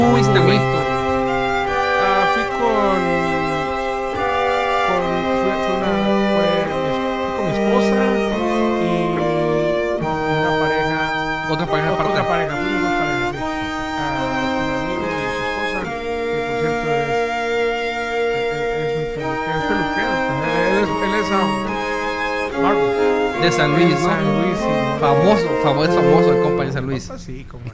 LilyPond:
<<
  \new Staff \with { instrumentName = "violin" } { \time 4/4 \tempo 4 = 72 e''4. f''8 g''4 e''4~ | e''4 f''4 dis''4 d''4 | dis''2. d''4 | g''2 dis''4 f''4 |
g''2 gis''4 f''4~ | f''2. g''4~ | g''8 gis''8 ais''4 gis''4 f''4~ | f''4 dis''4 cis''8 c''4. | }
  \new Staff \with { instrumentName = "viola" } { \time 4/4 c''2 d''4 c''4~ | c''4 d''4 c''4 b'4 | c''4 ais'4 c''4 ais'4~ | ais'1~ |
ais'4 c''2 ais'4~ | ais'1 | c''4 cis''4 c''4 gis'4 | cis''4. c''8 ais'4 a'4 | }
  \new Staff \with { instrumentName = "saxophone" } { \time 4/4 g'1~ | g'1~ | g'2 f'2 | dis'2 g'4 f'4 |
dis'2. d'4~ | d'2. dis'4~ | dis'2. cis'8 dis'8 | f'4 ais8 c'8 cis'8 dis'8 f'4 | }
  \new Staff \with { instrumentName = "double bass" } { \time 4/4 c4 c'4 b4 c'4~ | c'4 b4 c'4 g4 | c'4 g4 a4 ais4 | dis2 dis'4 d'4 |
dis'4 c'4 gis4 ais4~ | ais2. dis'8 d'8 | c'8 ais8 gis8 g8 gis4 cis'8 c'8 | ais8 gis8 g8 a8 ais4 f4 | }
>>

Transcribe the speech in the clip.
muy fuiste, güey? bonito, güey. Ah, fui con. Con. Fue, fue una. Fue mi, es- fui con mi esposa y. Y una pareja. Otra pareja aparte. Otra pareja, fuimos dos parejas, sí. Ah, un amigo y su esposa, que por cierto es. e- e- Es, mi peluquero, es peluquero, pues él, él es, él es um, barber. De San Luis, ¿no? San Luis, y- Famoso, famo- es famoso el compa en San Luis. compa sí, como